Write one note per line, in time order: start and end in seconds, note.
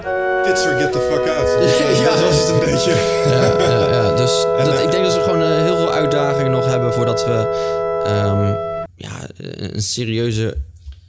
0.00 0.88 A#3
0.00 1.36 F#4
0.00 0.91 C#5
0.00 0.91 F#5
0.91 2.67 B3
0.91 8.86 B4
0.91 2.68 D#5
1.36 1.79 G#4
1.79 2.67 A4
2.67 8.84 E3
2.67 8.86 G#4
2.67 8.86 E5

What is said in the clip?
Tits or get the fuck out. Ja. dat was het een beetje. ja, ja, ja. Dus En, dat, eh, ik denk dat we gewoon eh, heel veel uitdagingen nog hebben voordat we ehm, ja, een serieuze